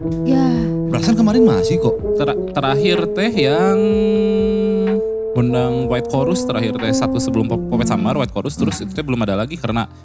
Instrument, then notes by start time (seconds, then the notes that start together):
tuba
0.00 E3
1.31 A3
2.02 G#3
2.35 F#3
2.66 G#3
3.33 A3
5.48 A#3
6.15 B3
6.85 C4
7.48 F3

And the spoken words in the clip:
Ya, perasaan kemarin masih kok Ter- terakhir teh yang undang White Chorus terakhir teh satu sebelum Pop- Popet Hmm. Samar White Chorus terus itu teh belum ada lagi karena